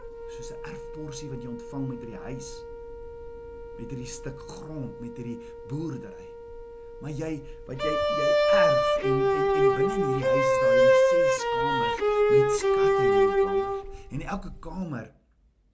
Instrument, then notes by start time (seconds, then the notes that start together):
violin
0.00 A#4
7.79 D5
9.02 G4
10.21 C5
11.38 A#4
11.99 G#4
12.61 G4